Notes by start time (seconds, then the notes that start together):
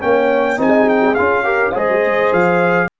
0.00 A#3 C#4 C#5 G5
0.57 C4 D#4 G#4 G#5
0.88 G5
1.14 C#4 F4 F5
1.44 G4 A#4
1.74 G#3 G#4 C5 D#5
2.32 F3 F5